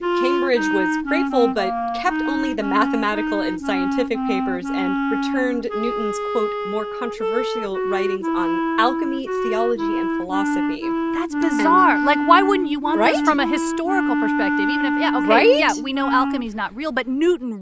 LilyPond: \new Staff \with { instrumentName = "clarinet" } { \time 4/4 \tempo 4 = 117 f'4 dis'4 cis'8 c'8 ais4 | dis'4 cis'4 dis'4 cis'4 | c'4 cis'2 gis'4~ | gis'2 a'4 fis'4 |
e'2 fis'4 e'4 | d'4 e'4 d'2~ | d'4 e'8 d'8 e'4 d'4~ | d'2. cis'4 | }